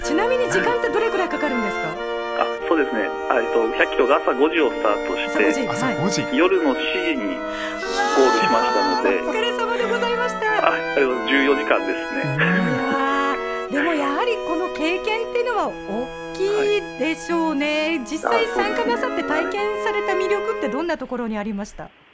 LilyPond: <<
  \new Staff \with { instrumentName = "violin" } { \time 4/4 \tempo 4 = 92 d''4. dis''8 f''4 d''4 | dis''2. f''4~ | f''2 fis''4 e''4~ | e''4 dis''2 e''4 |
g''4 fis''4 gis''4 fis''4 | e''4 dis''2. | gis''1 | fis''4 e''4 dis''2 | }
  \new Staff \with { instrumentName = "trumpet" } { \time 4/4 ais'2 c''4 ais'4~ | ais'1~ | ais'2. b'4 | fis'2. g'8 a'8 |
b'4 c''4 b'4 cis''4~ | cis''4 b'2.~ | b'1 | cis''8 dis''8 gis'8 ais'8 c''2 | }
  \new Staff \with { instrumentName = "horn" } { \time 4/4 f'1 | g'2. d'4~ | d'2 dis'2 | cis'4 b2. |
e'2~ e'8 dis'8 cis'4 | fis'1 | e'1~ | e'8 dis'8 e'8 fis'8 gis'2 | }
  \new Staff \with { instrumentName = "bassoon" } { \time 4/4 ais,4 ais4 a4 ais4 | dis2. ais4~ | ais2 dis4 gis4 | ais4 b2 g8 fis8 |
e4 a4 e'4 ais4~ | ais4 b2. | e2~ e8 fis8 gis4 | ais8 c'8 cis'4 gis2 | }
>>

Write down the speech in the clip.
ちなみに時間ってどれくらいかかるんですか？あそうですね。えっと100キロが朝5時をスタートして朝5時、夜の7時に ゴールしましたので。お疲れ様でございました。あありがとう14時間ですね。いやでもやはりこの経験っていうのは大きいでしょうね、はい、実際参加なさって体験された魅力ってどんなところにありました、